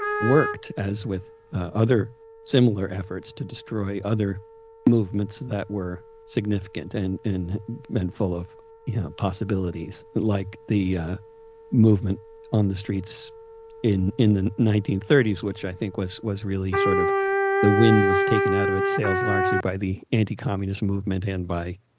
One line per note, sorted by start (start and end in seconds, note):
0.00 0.55 G#4
0.55 16.70 A4
16.72 19.03 G4
19.03 19.60 F#4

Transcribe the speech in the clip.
worked, as with uh, other similar efforts to destroy other movements that were significant and and and full of you know possibilities, like the uh, movement on the streets in in the 1930s, which I think was was really sort of the wind was taken out of its sails largely by the anti-communist movement and by